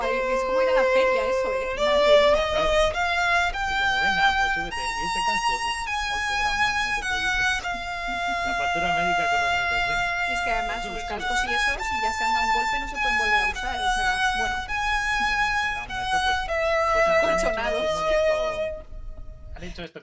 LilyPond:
\new Staff \with { instrumentName = "violin" } { \time 4/4 \tempo 4 = 102 c''2. d''4 | dis''4 f''4 g''2 | ais''2 gis''2 | fis''4 f''2.~ |
f''2. fis''8 gis''8 | a''2 gis''4 fis''4~ | fis''4 gis''2 fis''4 | e''2 dis''2 | }